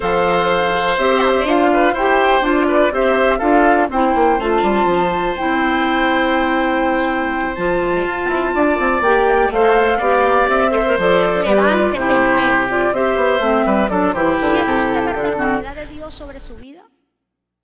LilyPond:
<<
  \new Staff \with { instrumentName = "flute" } { \time 4/4 \tempo 4 = 123 f''2 e''4 f''4 | g''4 d''4 e''4 f''4 | g''4 a''2 g''4~ | g''2.~ g''8 a''8~ |
a''2~ a''8 g''4 f''8~ | f''4. e''4 d''4.~ | d''8 c''4. d''8 e''4.~ | e''8 d''8 c''8 b'8 a'2 | }
  \new Staff \with { instrumentName = "oboe" } { \time 4/4 c''2.~ c''8 b'8 | c''4. b'8 c''4 a'4 | c''1~ | c''1~ |
c''4. d''2 c''8~ | c''8 d''4. c''4. b'8~ | b'8 g'2 c''4. | b'8 a'8 g'2~ g'8 fis'8 | }
  \new Staff \with { instrumentName = "clarinet" } { \time 4/4 a'2 g'4 f'4 | g'4 f'4 g'4 f'4 | e'4 f'2 e'4~ | e'2.~ e'8 f'8~ |
f'2~ f'8 g'4 a'8~ | a'8 g'4. a'16 ais'16 a'4 g'8 | f'8 e'4. f'8 g'4 c'8~ | c'8 d'8 e'2 d'8 c'8 | }
  \new Staff \with { instrumentName = "bassoon" } { \time 4/4 f2 c'4 d'4 | e'4 d'4 c'4 d'4 | c'8 ais8 a8 g8 f4 c'4~ | c'2.~ c'8 f8~ |
f8 f'8 e'8 d'8 c'8 ais4 a8~ | a8 b4 c'4 f4 g8~ | g8 c2 c'8 b8 a8 | g8 fis8 e8 d8 c4 d4 | }
>>